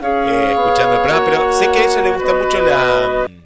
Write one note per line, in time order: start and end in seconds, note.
0.00 0.55 C#4
0.00 1.10 G#4
0.00 2.18 C#5
0.00 1.09 F5
0.55 1.08 B3
1.08 2.17 A#3
1.08 3.27 F#4
1.08 2.18 F#5
2.18 3.27 B3
2.18 3.27 B4
2.18 3.27 D#5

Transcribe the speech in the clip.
eh, escuchando el programa, pero sé que a ella le gusta mucho la,